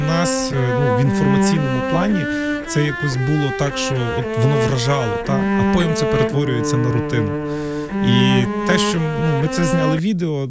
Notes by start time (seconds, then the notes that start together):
0.00 C4
0.53 B3
1.05 G3
1.56 C4
2.11 D4
2.64 E4
2.88 F4
3.15 G4
3.69 C4
3.95 A#3
4.22 A3
4.71 A#3
5.27 G3
5.82 A3
6.30 D3
7.90 G3
8.44 G#3
8.95 A#3
9.44 C4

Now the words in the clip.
нас ну, в інформаційному плані це якось було так, що от воно вражало, та? а потім це перетворюється на рутину. І те, що ну, ми це зняли відео,